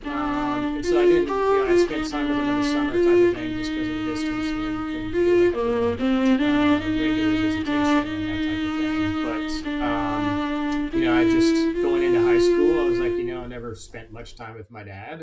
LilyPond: \new Staff \with { instrumentName = "viola" } { \time 4/4 \tempo 4 = 143 d'2 f'4 g'4 | f'8 dis'8 d'2 f'4 | dis'1~ | dis'16 f'4 ais4 c'4 d'8.~ |
d'16 dis'2 d'4 dis'8.~ | dis'2. d'4~ | d'2 e'2 | f'1 | }